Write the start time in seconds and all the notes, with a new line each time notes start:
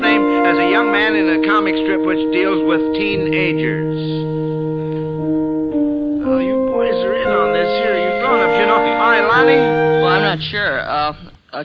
0.00 D4 F4 A#4 F5
1.02 D#4 G5
3.13 D#3
5.18 D#4
5.70 D4
6.21 C4 C5
6.71 A#3
7.23 G#3 F5
8.26 A#3 D4 A#4
9.30 D#3 A#3 G5